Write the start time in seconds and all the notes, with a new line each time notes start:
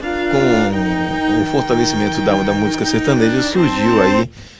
0.00 D4 F4 A#4 F5
0.71 D#4 G5
1.41 D#3
2.82 D#4
3.18 D4
3.54 C4 C5 A5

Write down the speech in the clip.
com o fortalecimento da, da música sertaneja, surgiu aí,